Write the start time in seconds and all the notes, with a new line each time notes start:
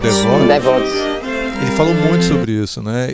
0.00 G3 G4 A#4 D5
0.28 F4 A4
0.58 C4 D#4 G4 D#5
0.92 A#3 D4
1.19 A3 C4 C5 F5
1.53 G3 A#4
1.84 F3 D4 A4
2.15 C4